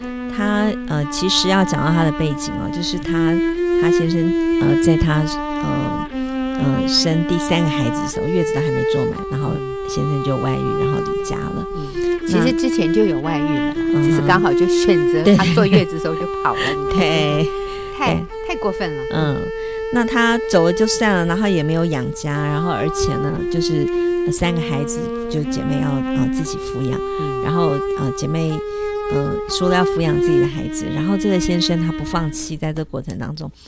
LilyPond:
\new Staff \with { instrumentName = "viola" } { \time 4/4 \tempo 4 = 59 b4 d'2 e'8 f'8 | e'4 d'4 c'4 d'4 | a'4 g'2~ g'8. f'16 | e'4 d'8 e'8 f'4 g'4~ |
g'2 a'2~ | a'2 g'4 f'4 | ais4 c'4 g'2 | gis'4 g'8 f'8 dis'2 | }